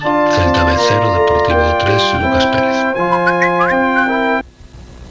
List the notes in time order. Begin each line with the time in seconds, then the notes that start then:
0.00 D4 F4 D5 A5
0.40 C4
0.76 A#3 A#5
1.14 A3
1.49 A#3 G5
1.84 G3
2.22 C4 E4 C5
2.94 F3 F4 G#5
3.70 C4 G5
4.06 E4 A#4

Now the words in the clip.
Celta B0, Deportivo 3, Lucas Pérez.